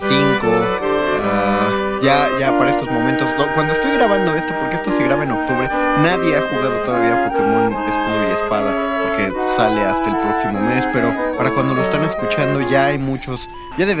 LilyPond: <<
  \new Staff \with { instrumentName = "flute" } { \time 4/4 \tempo 4 = 148 d''1~ | d''4 dis''4 f''4 g''4~ | g''1 | gis''4 g''2 dis''4~ |
dis''4 f''4 g''4 gis''4 | dis''4 e''2 fis''4 | gis''4 fis''4 gis''8 fis''8 e''8 dis''8 | cis''4 dis''2 cis''4 | }
  \new Staff \with { instrumentName = "oboe" } { \time 4/4 b'4 a'8 b'8 c''4 b'4~ | b'4 c''4 ais'2~ | ais'1~ | ais'4. c''8 d''4 c''4~ |
c''4 gis'4 ais'4 c''4~ | c''4 cis''2 b'4~ | b'4 a'4 gis'2 | cis''2 c''4 gis'4 | }
  \new Staff \with { instrumentName = "clarinet" } { \time 4/4 g'4 a'4 g'8 fis'8 g'4~ | g'2 f'4 dis'4~ | dis'1 | f'4 dis'4 d'4 g'4 |
gis'4 f'4 cis'4 dis'4 | gis'2 a'4 fis'4 | e'2 dis'4 cis'8 dis'8 | e'4 a'4 gis'8 fis'8 f'4 | }
  \new Staff \with { instrumentName = "bassoon" } { \time 4/4 g4 fis4 d4 g4~ | g4 c'4 d'4 dis'4~ | dis'4 dis2 dis'4 | d'4 dis'4 b4 c'4 |
gis4 cis'4 ais4 gis4~ | gis4 cis'2 dis'4 | e'2 c'4 cis'8 b8 | a8 gis8 fis4 gis4 cis4 | }
>>